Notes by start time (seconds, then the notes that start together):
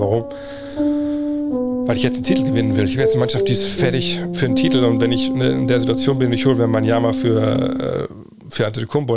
0.00 C#4
0.76 D4
1.50 B3
2.25 C4
2.98 A3
3.35 G3
3.76 F3
4.46 C4